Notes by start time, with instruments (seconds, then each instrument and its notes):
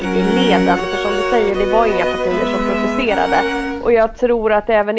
0.00 cello F#3, viola C#4, violin A#4 F#5
0.75 cello A#3, viola F#4, violin C#5
1.53 cello B3, violin B4 D#5
2.28 cello G#3, viola B3, violin E5
3.06 cello A#3, viola C#4, violin A#4 F#5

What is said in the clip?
i leden, för som du säger, det var inga partier som protesterade. Och jag tror att även